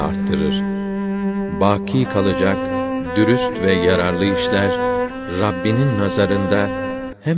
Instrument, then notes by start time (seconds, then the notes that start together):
cello
0.00 G3
2.04 C4
3.05 B3
3.53 A3
4.07 B3
5.09 C4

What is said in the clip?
arttırır. Baki kalacak dürüst ve yararlı işler Rabbinin nazarında hem